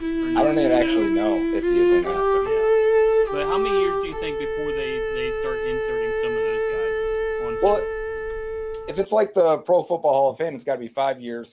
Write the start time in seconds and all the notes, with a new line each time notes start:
0.00 E4
1.62 F4
2.04 G4
2.45 A4
3.27 G4
4.12 A4